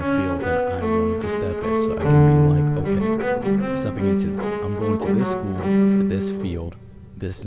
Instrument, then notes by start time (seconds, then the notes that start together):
double bass
0.00 C#4
0.41 B3
0.81 A3
1.22 G#3
1.62 A3
2.03 D3
2.83 G3
3.00 A3
3.21 B3
3.43 G3
3.60 C4
3.98 G3
4.42 G#3
4.81 A3
5.05 G3
5.19 F#3
5.61 G3